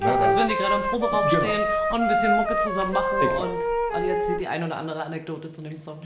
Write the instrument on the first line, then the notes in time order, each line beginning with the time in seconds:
flute
0.00 G4
0.48 C5
1.00 D5
1.45 D#5
1.97 F5
2.45 D#5
2.67 C#5
2.92 C5
3.41 A#4
3.90 G#4